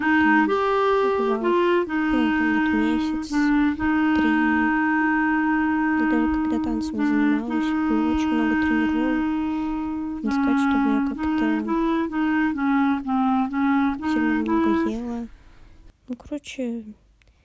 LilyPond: \new Staff \with { instrumentName = "clarinet" } { \time 4/4 \tempo 4 = 129 dis'4 g'2 f'4 | dis'2. d'4 | dis'1~ | dis'2. d'4 |
dis'1~ | dis'2 cis'2 | dis'4 e'4 dis'4 cis'4 | c'4 cis'4 dis'4 e'4 | }